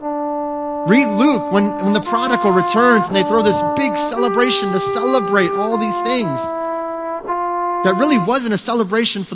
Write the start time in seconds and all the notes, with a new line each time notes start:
0.00 D4
2.05 F4
3.09 D4
4.15 G4
5.70 F4
6.19 E4
7.26 F4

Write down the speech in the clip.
Read Luke when, when the prodigal returns and they throw this big celebration to celebrate all these things. That really wasn't a celebration for